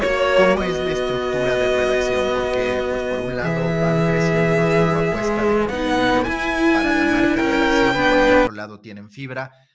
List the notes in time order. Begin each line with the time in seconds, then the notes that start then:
0.00 A#3 F#4 C#5
0.56 B3 B4 D#5
3.41 E3 G#4 E5
5.13 G#3
5.67 B3 D#4 F#5
6.24 E4 G#5
6.82 D4
7.36 C#4 A#4 G5
7.93 B3 D4 B4